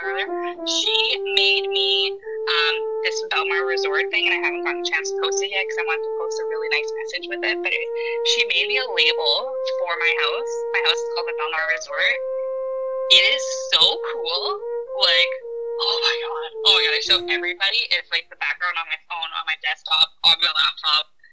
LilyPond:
\new Staff \with { instrumentName = "horn" } { \time 4/4 \tempo 4 = 109 g'8 f'8 e'8 a'8 g'2 | a'2 g'4. f'8~ | f'4 g'4 a'2~ | a'4 f'4 ais'4. gis'8 |
ais'4 c''4 ais'2~ | ais'4 dis''8 cis''8 c''2~ | c''4 ais'4 gis'8 ais'8 c''4 | ais'2 a'4 f'4 | }